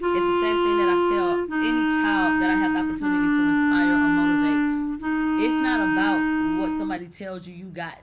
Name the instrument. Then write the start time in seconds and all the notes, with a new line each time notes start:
clarinet
0.00 F4
1.47 D#4
2.99 D4
4.99 D#4